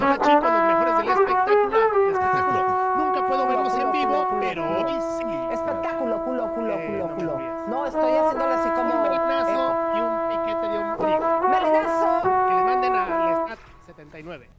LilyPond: \new Staff \with { instrumentName = "trombone" } { \time 4/4 \tempo 4 = 142 cis'8 d'8 e'4. fis'16 g'16 fis'8 gis'8 | a'8 g'8 fis'2.~ | fis'2~ fis'8. e'4~ e'16~ | e'1~ |
e'2~ e'8. dis'4 e'16~ | e'1~ | e'2 dis'8 e'8 fis'8 dis'8 | e'4 fis'2 e'4 | }